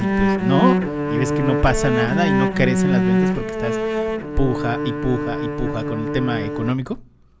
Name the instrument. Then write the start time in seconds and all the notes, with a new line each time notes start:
cello
0.00 G3
0.39 F#3
0.84 D3
1.66 A3
2.09 G3
2.51 F#3
3.35 A3
4.21 D3